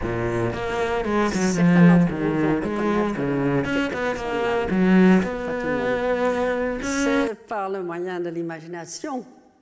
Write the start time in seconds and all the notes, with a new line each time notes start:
0.02 A#2
0.53 A#3
1.04 G#3
1.34 F#3
1.54 F3
2.10 D#3
2.63 G#3
3.16 C#3
3.65 C#4
3.93 B3
4.15 A#3
4.70 F#3
5.22 B3
6.82 C#4